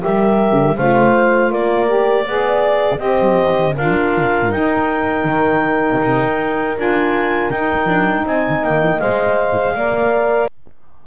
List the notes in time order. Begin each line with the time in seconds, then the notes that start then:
0.00 G3 G4 A#4 E5
0.76 A3 F4 C5 F5
1.51 A#3 A#4 D5
1.86 G4
2.23 B3 G#4 D5
2.97 C4 G4 C5 D#5
3.75 D4 F4 A#4 F5
4.50 D#4 G5
5.24 D#3
6.02 D#4
6.76 D4 F4 G#5
7.50 D#4 G5
7.87 D4
8.25 C4 D#5 G#5
8.62 A#3 G5
8.99 G#3 C5 F5
9.74 A#3 A#4 D5